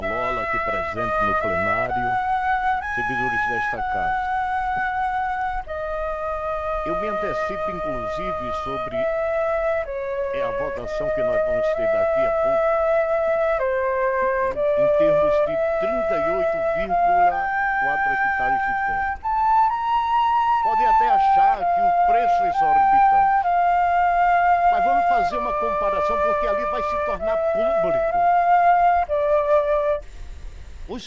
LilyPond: \new Staff \with { instrumentName = "flute" } { \time 4/4 \tempo 4 = 64 e''4 dis''8 e''8 fis''4 gis''4 | fis''2 dis''2~ | dis''4. e''4 cis''4 dis''8~ | dis''8 e''2 c''4 d''8~ |
d''8 e''4. f''8 g''4.~ | g''8 a''8 ais''4 a''8 g''8 f''4 | g''4 f''2 d''4~ | d''4 e''4 f''4 d''4 | }